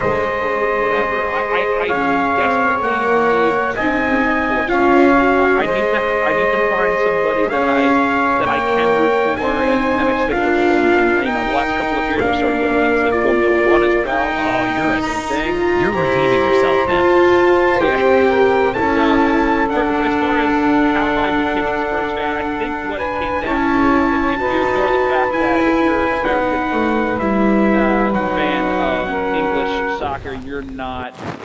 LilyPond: <<
  \new Staff \with { instrumentName = "trumpet" } { \time 4/4 \tempo 4 = 64 dis''2 f''4 fis''4 | gis''4 f''4 dis''2 | f''4 g''4 gis''4 f''4 | g''4 f''4 d''4 g''4 |
ais''2 a''4 g''4 | a''4 fis''2.~ | fis''8 gis''8 a''2 gis''4 | fis''4 e''4 fis''2 | }
  \new Staff \with { instrumentName = "saxophone" } { \time 4/4 c''2 cis''2 | dis''4 cis''4 c''2 | cis''2 c''4 ais'4~ | ais'1~ |
ais'4 c''2~ c''8 ais'8 | a'1~ | a'8 b'8 cis''4 b'2~ | b'2. ais'4 | }
  \new Staff \with { instrumentName = "viola" } { \time 4/4 gis'2. ais'4 | dis'4 f'8 fis'8 gis'2~ | gis'4 ais'4 dis'4 f'4 | dis'4 d'4 f'4 dis'4~ |
dis'8 f'8 g'4 f'4 g'4 | e'4 d'2.~ | d'4 e'4 fis'4 e'4 | dis'4 e'4 dis'4 cis'4 | }
  \new Staff \with { instrumentName = "double bass" } { \time 4/4 gis2 cis'8 c'8 ais4 | c'4 cis'4 gis2 | cis'4 ais4 c'4 d'4 | dis'4 ais2 dis'4~ |
dis'4 e'4 f'4 c'4 | cis'4 d'2.~ | d'4 cis'4 dis'4 e'4 | b8 a8 g4 fis2 | }
>>